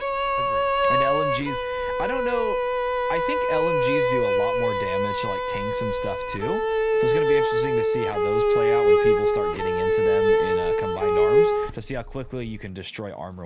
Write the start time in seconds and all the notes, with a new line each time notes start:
0.00 C#5
1.45 B4
6.39 A4
8.13 G#4
9.57 A4
10.98 G#4